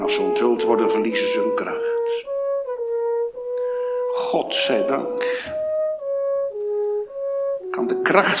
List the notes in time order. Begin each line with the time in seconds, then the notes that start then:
0.00 G#4
0.56 A4
1.08 B4
1.68 A#4
2.24 C#5
2.65 B4
2.76 A#4
3.34 B4
4.46 C#5
4.99 B4
5.44 D#5
5.98 C#5
6.50 G#4
7.06 C#5
7.60 F#4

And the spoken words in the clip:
als ze onthuld worden, verliezen ze hun kracht. God zij dank. Kan de kracht